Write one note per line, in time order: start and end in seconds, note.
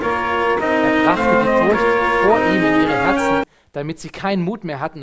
0.00 0.59 A#3
0.00 0.57 F4
0.00 1.14 A#4
0.00 0.59 C#5
0.59 1.15 C4
0.59 1.12 D#4
0.59 1.16 D#5
1.12 1.72 A3
1.12 1.70 C4
1.12 1.69 C5
1.12 1.45 F5
1.45 1.72 D#5
1.69 2.30 A#3
1.69 2.30 F4
1.69 2.55 A#4
1.69 2.29 C#5
2.29 2.86 C4
2.29 2.88 D#4
2.29 2.86 D#5
2.56 3.14 G#4
2.86 3.43 C#4
2.86 3.44 C#4
2.86 3.16 F5
3.16 3.44 A#4
3.16 3.44 G5